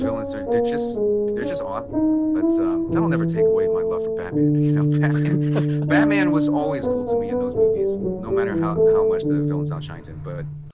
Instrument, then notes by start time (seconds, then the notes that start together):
tuba
0.00 C#4
0.46 A#3
0.94 G#3
1.41 C#4
1.92 D#4
2.39 E4
2.89 E3
3.34 A3
4.32 D3
5.87 D4
6.58 C#4
6.82 B3
7.06 A#3
7.29 B3
7.55 A3
7.76 G3
8.03 F#3
8.28 G3
8.51 E3
8.75 A3
9.22 D3